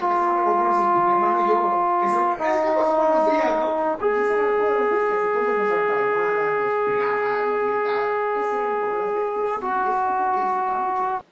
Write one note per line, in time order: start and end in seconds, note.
0.00 2.38 F4
2.38 3.98 D#4
4.00 9.60 G#4
9.61 11.21 F#4